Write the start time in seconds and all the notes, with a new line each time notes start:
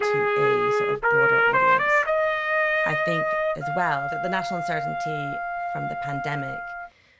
0.00 G#4
1.03 A#4
1.53 C5
1.79 D5
2.05 D#5
3.59 F5